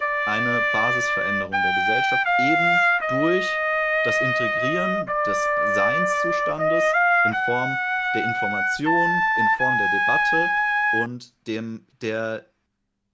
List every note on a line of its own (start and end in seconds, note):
0.00 1.49 D5
1.51 2.25 G5
2.25 3.00 F5
3.00 5.07 D#5
5.07 6.57 D5
6.58 6.93 D#5
6.93 7.31 F5
7.31 8.81 F#5
8.84 9.58 A5
9.58 11.06 G#5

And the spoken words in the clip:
eine Basisveränderung der Gesellschaft, eben durch das Integrieren des Seinszustandes in Form der Information, in Form der Debatte und dem, der